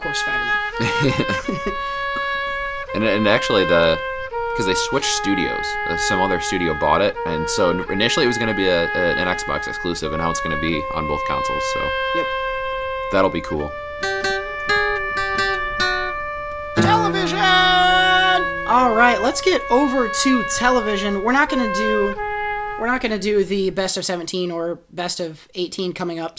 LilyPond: \new Staff \with { instrumentName = "oboe" } { \time 4/4 \tempo 4 = 84 gis'4 ais'8 c''8 cis''2 | c''2 ais'4 gis'4~ | gis'2 ais'4 gis'4~ | gis'2 cis''4 c''4~ |
c''2. d''4~ | d''1 | dis''4 cis''4~ cis''16 c''8. cis''4~ | cis''2 c''4 gis'4 | }